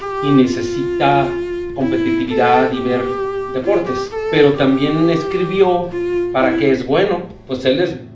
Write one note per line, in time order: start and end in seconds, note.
0.00 0.43 G4
0.43 1.79 F4
1.81 2.27 E4
2.30 2.72 A4
2.72 3.63 G4
3.64 3.85 F4
3.85 4.08 G4
4.11 4.54 A4
4.54 5.90 G4
5.91 6.37 F4
6.39 6.84 E4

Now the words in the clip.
y necesita competitividad y ver deportes. Pero también escribió para qué es bueno. Pues él es